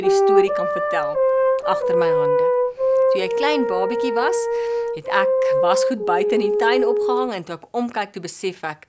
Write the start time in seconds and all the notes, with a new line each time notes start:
0.01 G4
0.46 D5
1.14 C5
1.62 D5
1.81 B4
2.77 C5
3.19 A#4
5.04 C5
5.96 G#4